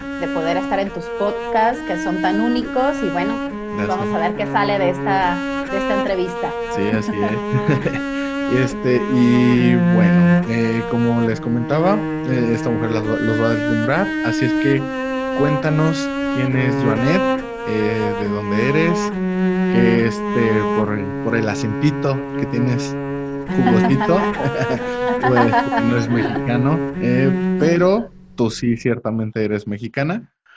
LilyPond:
\new Staff \with { instrumentName = "cello" } { \time 4/4 \tempo 4 = 69 cis'4 ais4 dis'4 cis'4 | gis4 cis4 cis'8 c'8 ais4 | gis4 cis'4 gis4 f4 | ais4 dis2 d'4 |
dis'4 c'4 cis'4 cis8 c'8 | ais4 gis4 fis4 gis4 | cis2. fis8 gis8 | ais8 b8 cis'4 cis4 fis4 | }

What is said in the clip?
de poder estar en tus podcasts que son tan únicos. Y bueno, pues Gracias. vamos a ver qué sale de esta, de esta entrevista. Sí, así es. Este, y bueno, eh, como les comentaba, eh, esta mujer las los va a deslumbrar, así es que cuéntanos quién es Joanet, eh, de dónde eres, que este, por el, por el acentito que tienes jugosito, pues no es mexicano, eh, pero tú sí ciertamente eres mexicana.